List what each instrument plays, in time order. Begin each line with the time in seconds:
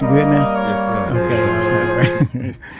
0.00 bassoon G3, clarinet A#3, oboe A#4, flute D#5
0.54 flute C#5
1.09 bassoon F3, clarinet F4, oboe G#4, flute C5